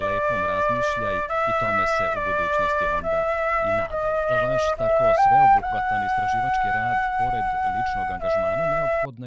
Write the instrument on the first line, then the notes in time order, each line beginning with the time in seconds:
flute
0.00 D5
1.29 E5
2.15 D5
3.02 E5
3.89 D#5
4.78 E5
5.17 G5
5.61 F#5
8.20 E5